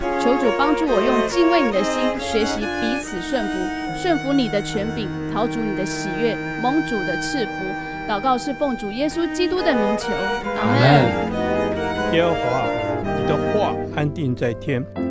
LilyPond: <<
  \new Staff \with { instrumentName = "violin" } { \time 4/4 \tempo 4 = 138 cis''2 dis''4 cis''4 | dis''4 f''8 fis''8 gis''4 fis''4~ | fis''1~ | fis''16 g''2.~ g''8.~ |
g''1~ | g''2 dis''4 fis''4 | f''2 dis''4 fis''4 | f''2 dis''2 | }
  \new Staff \with { instrumentName = "flute" } { \time 4/4 gis'4 ais'4 c''4 ais'4 | gis'2 ais'2~ | ais'1~ | ais'1~ |
ais'1~ | ais'2 gis'4 ais'4 | b'4 ais'8 gis'8 fis'8 gis'8 ais'8 b'8 | gis'8 b'8 ais'8 gis'8 g'2 | }
  \new Staff \with { instrumentName = "horn" } { \time 4/4 f'2 fis'4 f'4 | dis'4 cis'8 dis'8 f'4 dis'4~ | dis'1~ | dis'1~ |
dis'1~ | dis'1~ | dis'4 d'4 dis'2~ | dis'4 d'4 ais2 | }
  \new Staff \with { instrumentName = "cello" } { \time 4/4 cis'4 ais4 a4 ais4 | c'4 cis'4 d'4 dis'4~ | dis'4 dis2.~ | dis1~ |
dis1~ | dis4 dis'4 b4 ais4 | gis4 ais4 b4 ais8 gis8 | ais4 ais,4 dis2 | }
>>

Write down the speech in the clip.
求主帮助我用敬畏你的心学习彼此顺服，顺服你的权柄，讨主你的喜悦，蒙主的赐福。祷告是奉主耶稣基督的名求，阿门。耶和华，你的话安定在天，